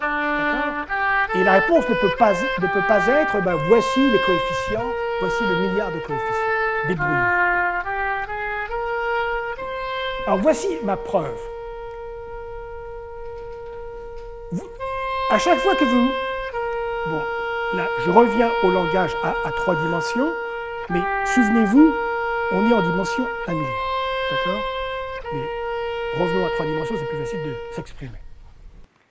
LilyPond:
\new Staff \with { instrumentName = "oboe" } { \time 4/4 \tempo 4 = 69 d'4 g'8 a'8 b'8 c''8 g'4 | c''4. ais'4. a'4 | f'4 g'8 gis'8 ais'4 c''4 | ais'1~ |
ais'4 c''2 ais'4~ | ais'1 | g'4 ais'2 c''4~ | c''4 ais'2. | }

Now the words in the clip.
D'accord? Et la réponse ne peut pas, ne peut pas être ben, voici les coefficients, voici le milliard de coefficients. Débrouillez-vous. Alors voici ma preuve. à chaque fois que vous... Bon, là, je reviens au langage à, à trois dimensions, mais souvenez-vous, on est en dimension 1 milliard. D'accord? Revenons à trois dimensions, c'est plus facile de s'exprimer.